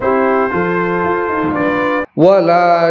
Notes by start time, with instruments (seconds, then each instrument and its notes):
0.00 tuba C4, trombone E4, horn G4, trumpet C5
0.50 tuba F3, trombone F4, horn A4
1.03 tuba F4
1.28 tuba D#4
1.51 tuba D4, horn B4, trumpet D5